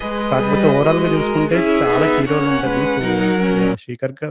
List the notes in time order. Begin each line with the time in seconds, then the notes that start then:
0.00 G#3 G#4 B4 D#5
0.39 G3
0.73 G#3 F#4
1.13 A#4
1.49 C#4 E4 G#4 E5
1.86 B3 D#4
2.24 A#3 C#4 C#5 F#5
2.63 G#3 B4
3.00 F#3 D#4 A#4
3.38 C#4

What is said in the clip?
కాకపోతే ఓవరాల్గా చూసుకుంటే చాలా కీ రోల్ ఉంటుంది. సో శ్రీకర్